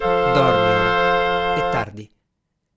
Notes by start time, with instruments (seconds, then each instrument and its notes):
0.00 bassoon F3, clarinet A4, oboe C5, flute F5